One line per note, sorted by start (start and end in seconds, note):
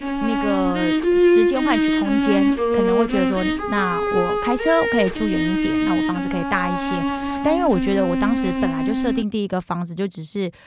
0.00 0.75 C#4
0.75 1.00 D#4
1.02 1.54 F4
1.55 2.04 D#4
2.04 2.55 C#4
2.57 3.08 A#3
3.09 3.34 C4
3.36 3.58 D#4
3.58 4.59 G#4
4.59 5.10 A#4
5.15 6.14 D#4
6.14 7.68 C#4
7.71 9.22 C4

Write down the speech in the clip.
那个时间换取空间，可能会觉得说，那我开车可以住远一点，那我房子可以大一些。但因为我觉得我当时本来就设定第一个房子就只是